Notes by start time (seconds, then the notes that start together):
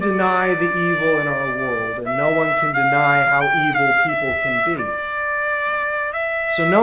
0.00 D5
2.05 E5
2.73 F5
3.40 G5
3.74 F5
4.08 E5
4.78 D5
6.12 E5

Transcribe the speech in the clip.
deny the evil in our world, and no one can deny how evil people can be. So no